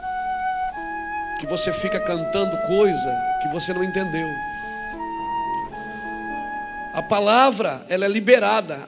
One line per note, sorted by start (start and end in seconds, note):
0.00 0.71 F#5
0.71 1.42 G#5
1.43 2.13 D#5
2.14 2.82 E5
2.82 3.53 F#5
3.55 4.96 G#5
4.97 5.68 A#5
5.71 7.10 G#5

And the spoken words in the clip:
que você fica cantando coisa que você não entendeu. A palavra, ela é liberada.